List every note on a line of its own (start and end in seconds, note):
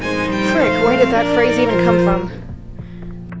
0.00 0.28 G#3
0.00 0.86 D#4
0.00 1.15 C5
0.00 0.28 G#5
0.28 0.56 G3
0.28 0.59 G5
0.58 1.15 A3
0.58 1.14 F5
0.87 1.15 C4
1.14 1.72 A#3
1.14 1.43 D4
1.14 2.30 A#4
1.14 1.67 D5
1.43 1.70 D#4
1.67 2.29 F3
1.67 2.26 F4
1.67 2.24 C5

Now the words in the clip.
Frick, where did that phrase even come from?